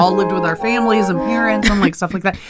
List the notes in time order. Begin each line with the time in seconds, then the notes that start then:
0.00 G#3 D#4 C5 G#5
0.58 A#3 A#4 C#5 G5
1.09 C4 D#4 C5 G#5